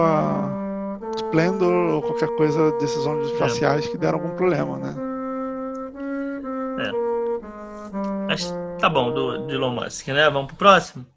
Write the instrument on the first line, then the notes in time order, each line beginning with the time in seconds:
bassoon
0.00 G3
0.99 A3
1.99 A#3
3.97 F3
4.93 C4
5.92 C#4
6.42 C4
6.89 A#3
7.41 G#3
7.90 G3
8.38 F3
8.87 D#3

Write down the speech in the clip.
a Splendor ou qualquer coisa desses ônibus espaciais é. que deram algum problema, né? É. Mas tá bom, do, de Elon Musk, né? Vamos pro próximo?